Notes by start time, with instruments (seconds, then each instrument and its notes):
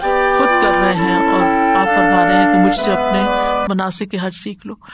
0.00 bassoon B3, clarinet G4, oboe D5, flute G5
0.48 clarinet F4
0.92 bassoon C#4, clarinet E4, oboe A4, flute A5
1.39 flute G5
1.84 clarinet D4, bassoon D4, flute F5
2.76 bassoon G#3, clarinet B3, oboe B4, flute E5
3.24 flute D5